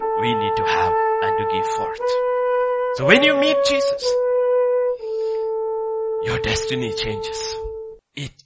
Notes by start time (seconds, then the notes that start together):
0.00 A4
1.99 B4
3.00 C#5
4.01 B4
5.00 A4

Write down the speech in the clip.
we need to have and to give forth. So when you meet Jesus, your destiny changes. It,